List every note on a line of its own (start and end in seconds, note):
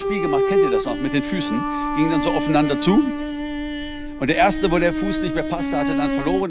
0.00 0.85 G4
0.85 4.27 D4
4.29 5.57 D#4
5.57 6.43 C#4